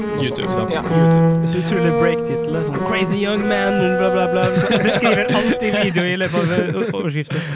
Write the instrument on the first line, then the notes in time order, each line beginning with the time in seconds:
double bass
0.00 G#3
0.45 F#3
0.88 E3
1.69 A#3
2.53 G#3
2.76 F#3
3.41 B3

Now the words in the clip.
Noe YouTube, sånt. Ja. YouTube. Så utrolig break-tittel. Sånn 'Crazy young man', bla, bla, bla. Beskriver alltid i video i løpet av eh, overskriften.